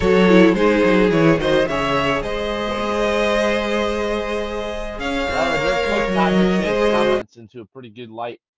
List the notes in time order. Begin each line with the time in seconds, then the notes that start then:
0.00 F#3 F#4 A4 C#5
0.29 E4
0.53 G#3 D#4 G#4 C5
0.84 F#3
1.10 E3 E4 C#5
1.37 D#3 F#4 C5 D#5
1.67 C#3 G#4 C#5 E5
2.22 G#3 C5 D#5
4.98 C#4 C#5 F5
5.30 C4
5.55 A#3 A#4
5.85 G#3
6.07 F#3
6.14 D#5
6.64 G#3 G#4 C5
6.93 F#4